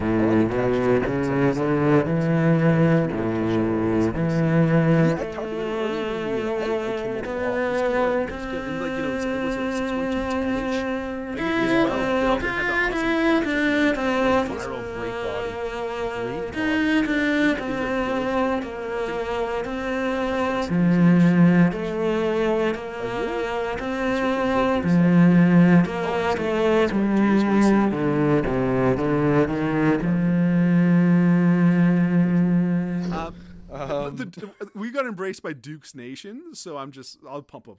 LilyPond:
\new Staff \with { instrumentName = "cello" } { \time 4/4 \tempo 4 = 58 a,8 b,8 cis8 d8 e4 a,4 | e4 a2 b4 | c'2. e'8 c'8 | f'8 e'8 d'8 c'8 ais2 |
dis'8 d'8 c'4 ais4 c'4 | f4 a4 ais4 c'4 | f4 ais8 a8 g4 d8 c8 | d8 dis8 f2. | }